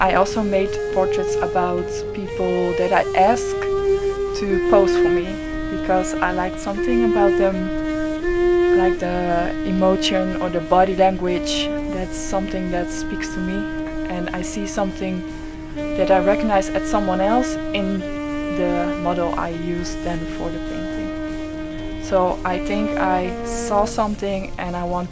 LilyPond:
\new Staff \with { instrumentName = "viola" } { \time 4/4 \tempo 4 = 80 gis'2. ais'4 | g'2 f'4 dis'4~ | dis'4 f'4 dis'4 f'4 | dis'2. d'4 |
dis'1~ | dis'4 d'4 dis'2 | d'2 dis'2~ | dis'2 d'4 ais4 | }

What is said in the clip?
I also made portraits about people that I ask to pose for me because I liked something about them, like the emotion or the body language. That's something that speaks to me, and I see something that I recognize at someone else in the model I used then for the painting. So I think I saw something and I want